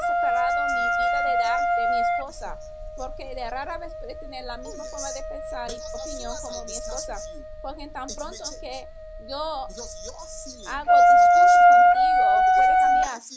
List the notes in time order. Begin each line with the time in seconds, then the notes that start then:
0.00 F5
2.21 D#5
10.86 F5
11.93 F#5